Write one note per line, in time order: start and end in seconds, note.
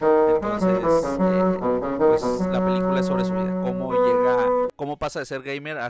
0.00 0.40 D#3
0.41 0.60 G#3
0.60 0.80 F#3
0.81 1.01 E3
1.01 1.18 C#3
1.18 1.58 F#3
1.60 1.80 B2
1.81 1.98 C#3
1.98 2.18 D#3
2.20 2.38 B2
2.38 3.88 F#3
3.88 4.68 B3